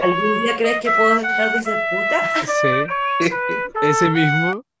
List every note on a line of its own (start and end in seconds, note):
0.00 0.62 C#5
0.63 0.84 D#5
0.85 1.22 E5
1.22 1.63 F#5
1.64 2.46 E5
2.46 2.88 D5
2.88 3.30 C#5
3.30 3.71 B4
3.74 4.14 A4
4.14 4.53 F#5